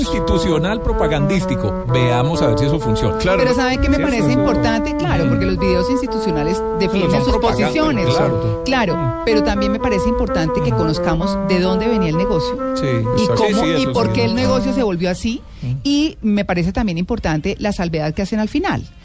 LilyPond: \new Staff \with { instrumentName = "bassoon" } { \time 4/4 \tempo 4 = 129 e2 a8 g8 fis4 | e4 d4 a4 b4 | cis'4 d'2 cis'4 | b4 a2 b4 |
b,4 e2 e'4 | d'8 c'8 b4 c'8 b8 a8 f8 | g4 a4 b4 c'4 | b4 c'4 fis4 g4 | }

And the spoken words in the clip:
institucional propagandístico. Veamos a ver si eso funciona. Claro, Pero no- ¿sabe qué me parece importante? Claro, porque los videos institucionales definen son sus posiciones. pero claro. Claro, pero también me parece importante que conozcamos de dónde venía el negocio. Sí. y Exacto. cómo Sí, sí, y por sí, qué el claro. negocio se volvió así y me parece también importante la salvedad que hacen al final